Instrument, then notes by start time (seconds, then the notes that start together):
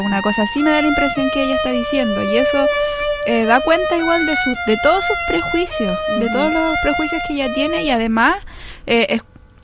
violin
0.00 A#5
0.59 F5
1.15 D#5
1.72 D5
3.42 D#5
3.98 F#5
4.55 F5
5.70 D#5
6.23 F5
7.40 D#5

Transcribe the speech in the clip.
Una cosa así me da la impresión que ella está diciendo. Y eso eh, da cuenta igual de, sus de todos sus prejuicios, de todos los prejuicios que ella tiene y además eh,